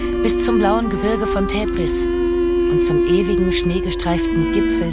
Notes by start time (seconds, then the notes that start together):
0.00 F4
0.82 G4
1.62 F4
4.04 E4